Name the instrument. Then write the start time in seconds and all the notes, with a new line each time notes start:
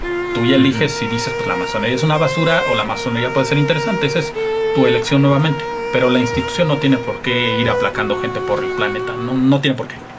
violin
0.02 F4
0.72 A#4
2.13 C5
2.89 A#4
4.34 A4
5.04 A#4
7.24 B4
7.93 F#4